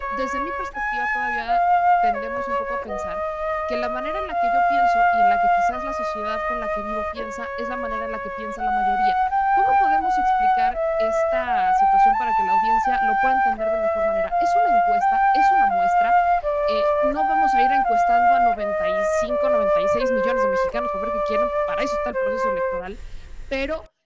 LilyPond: \new Staff \with { instrumentName = "flute" } { \time 4/4 \tempo 4 = 84 cis''4 gis''4 f''4 cis''4 | dis''2 f''2 | dis''2 cis''2 | fis''4 g''4 fis''4 e''4 |
fis''8 g''8 a''4 g''4 e''4 | f''4 g''4 f''4 d''4 | g''4 f''4 dis''4 d''4 | c''4 d''2 c''4 | }